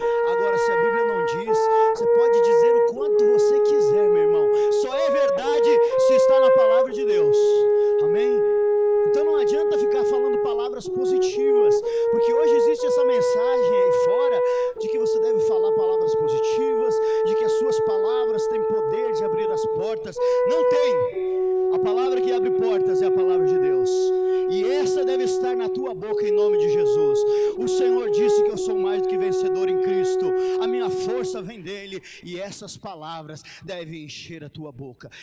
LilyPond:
\new Staff \with { instrumentName = "horn" } { \time 4/4 \tempo 4 = 61 ais'4. a'8 ais'4 gis'4~ | gis'4 cis''8 ais'8 c''4 gis'4~ | gis'2. fis'8 gis'8 | ais'4 b'2 a'4~ |
a'1~ | a'8 b'4 fis'2~ fis'8~ | fis'2~ fis'8 gis'4. | fis'8 gis'8 fis'2. | }